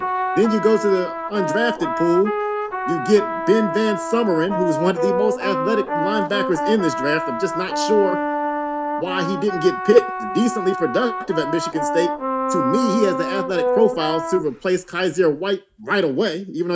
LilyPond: \new Staff \with { instrumentName = "trombone" } { \time 4/4 \tempo 4 = 133 fis'4 e'2 dis'4 | e'4 gis'4 fis'4 e'4~ | e'2 dis'4 b4 | c'4 d'4 c'8 d'8 e'4~ |
e'4 d'2. | cis'4 fis'2.~ | fis'4 e'4 d'4 c'4~ | c'2 b4 e'4 | }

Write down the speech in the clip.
Then you go to the undrafted pool. You get Ben Van Sumeren, who is one of the most athletic linebackers in this draft. I'm just not sure why he didn't get picked. Decently productive at Michigan State, to me, he has the athletic profile to replace Kyzir White right away, even though